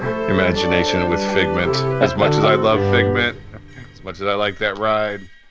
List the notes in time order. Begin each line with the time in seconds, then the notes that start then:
0.00 A3 E4 A4 C5
0.28 G3
0.54 F#3 D4 D5
0.84 C5
1.07 G3 G4 B4
1.62 C3 E4 A4
1.89 B4
2.03 C5
2.17 D3 D4 F#4 A4
2.45 C4
2.69 G2 B3 D4 G4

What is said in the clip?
Imagination with Figment. As much as I love Figment, as much as I like that ride,